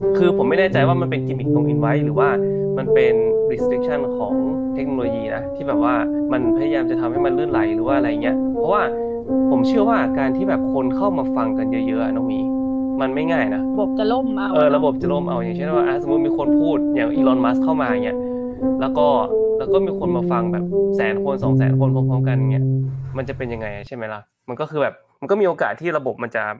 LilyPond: \new Staff \with { instrumentName = "tuba" } { \time 4/4 \tempo 4 = 84 g4 c4 d4 g4 | a4 b4 c'4 cis'4 | d'4 e'4 f'8 e'8 d'8 c'8 | ais4 c'2.~ |
c'1~ | c'4 f4 f'8 e'8 d'4 | c'4 b4 c'8 b8 a8 g8 | f4 g4 c2 | }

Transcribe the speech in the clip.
คือผมไม่แน่ใจว่ามันเป็นกิมมิคตรงอินไว้หรือว่ามันเป็น restriction ของ เทคโนโลยีนะที่แบบว่ามันพยายามจะทำให้มันลื่นไหลหรือว่าอะไรเงี้ยเพราะว่าผมเชื่อว่าการที่แบบคนเข้ามาฟังกันเยอะๆน้องหมีมันไม่ง่ายนะระบบจะล่มเอาเออระบบจะล่มเอาอย่างเช่นว่าสมมติมีคนพูดอย่างอีลอนมัสเข้ามาอย่างเงี้ยแล้วก็แล้วก็มีคนมาฟังแบบแสนคนสองแสนคนพร้อมๆกันอย่างเงี้ยมันจะเป็นยังไงใช่ไหมล่ะ มันก็คือแบบมันก็มีโอกาสที่ระบบมันจะ